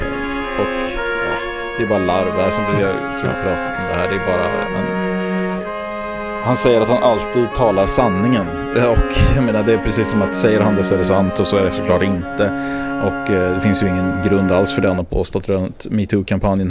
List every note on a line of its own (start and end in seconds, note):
0.00 0.44 C#4
0.00 1.86 F4
0.00 0.90 G#4
0.00 1.88 C#5
0.44 0.91 C4
0.95 1.88 A#3
0.95 1.39 A#4
1.39 2.33 C#5
1.87 2.80 G#3
1.87 3.75 G#4
1.87 2.81 D#5
2.33 2.80 C5
2.80 3.27 C#4
2.80 5.62 C#5
2.80 4.68 F5
3.27 3.73 C4
3.74 4.21 A#3
3.74 5.59 A#4
4.22 4.67 G#3
4.67 5.61 F#3
4.67 7.51 D#5
5.59 7.50 G#3
5.59 8.40 G#4
5.59 7.50 C5
7.50 8.44 C#3
7.50 8.43 C#5
7.50 10.30 F5
8.42 11.23 C#4
8.42 8.91 C#4
8.42 9.39 G#4
8.93 9.37 C4
9.37 9.83 A#3
9.37 11.27 A#4
9.85 10.31 G#3
10.30 11.23 F#3
10.30 12.18 D#5
11.23 12.17 G#3
11.23 12.19 C4
11.23 14.98 G#4
12.19 14.98 C#3
12.19 14.98 C#4
12.19 14.98 F5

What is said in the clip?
Och ja, det är bara larv. Alltså, vi har tror, Ja. pratat om det här. Det är bara... Han, säger att han alltid talar sanningen. Eh, och jag menar det är precis som att säger han det så är det sant och så är det såklart inte. Och eh, det finns ju ingen grund alls för det han har påstått runt metoo-kampanjen